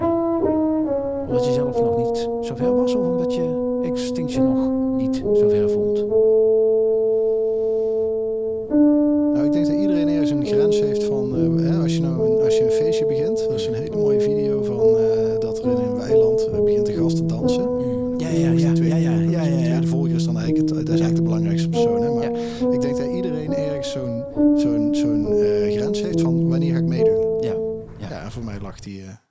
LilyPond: \new Staff \with { instrumentName = "tuba" } { \time 4/4 \tempo 4 = 69 e'8 dis'8 cis'8 b8 ais4 b4~ | b4 c'4 gis4 a4~ | a2 d'2 | gis4 e4 a2 |
gis4 a4 b8 a8 gis8 e8 | b4 e2~ e8 dis8 | e4 ais4 b4 cis'4 | d'4 gis4 e4 a4 | }